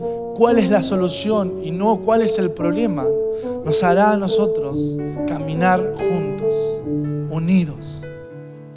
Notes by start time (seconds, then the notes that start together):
0.00 A#3
0.48 C4
0.89 C#4
1.30 F#3
2.14 A3
2.59 D4
3.00 A3
3.42 B3
3.65 A3
3.84 G3
4.27 A3
4.71 D3
5.15 D4
5.36 C#4
5.55 B3
5.73 A3
5.99 G3
6.40 A3
6.83 D3